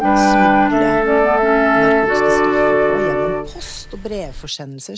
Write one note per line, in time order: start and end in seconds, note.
0.00 0.70 G3
0.00 1.03 D4
0.00 0.70 B4
0.00 0.69 G5
0.70 2.09 A3
0.70 3.46 A4
0.70 1.04 E5
1.03 1.20 C#4
1.03 1.37 D5
1.22 1.39 B3
1.37 2.06 C#4
1.37 2.06 E5
2.06 3.47 D3
2.06 3.44 F#4
2.06 3.47 D5